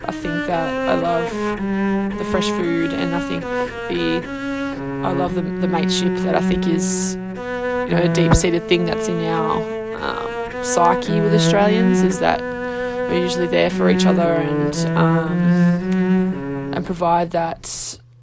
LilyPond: \new Staff \with { instrumentName = "cello" } { \time 4/4 \tempo 4 = 114 dis'8 d'8 c'4 ais8 gis8 g4 | gis4 cis'4. b8 ais8 b8 | cis'4 cis4 fis2~ | fis2 b4 e4 |
a2. ais4 | b4 e4 fis4 b4~ | b2 fis4 d4 | e4 f4 fis4 cis4 | }